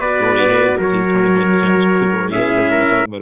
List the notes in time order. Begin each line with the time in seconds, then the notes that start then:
0.00 B3 F#4 B4 D5
0.77 F#3 A#4 C#5
2.30 C#4 E4 G#4 E5
2.70 A#4